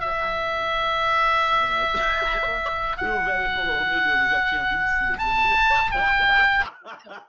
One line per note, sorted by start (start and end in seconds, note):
0.00 2.96 E5
2.96 5.18 F#5
5.18 5.91 A5
5.91 6.65 G5